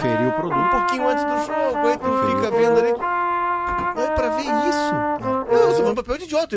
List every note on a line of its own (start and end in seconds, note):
0.00 0.46 D#4
0.51 0.98 F4
0.98 1.48 D4
1.49 1.73 D#4
1.73 1.98 D4
2.01 2.49 C4
2.49 2.98 A#3
3.01 3.95 F4
3.95 4.45 D#4
4.46 5.20 D4
5.21 5.45 C4
5.47 5.94 A#3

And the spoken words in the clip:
ferir o produto. Um pouquinho antes do jogo, aí tu É fica vendo ali. Daí pra ver isso. É. Eu, eu tô falando papel de idiota.